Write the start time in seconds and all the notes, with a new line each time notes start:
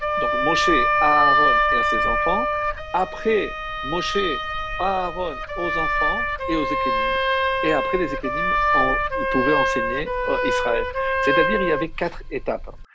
0.00 D5
2.76 D#5
5.47 D5
6.38 C5
8.23 D5
9.10 C5
10.05 B4
10.94 C5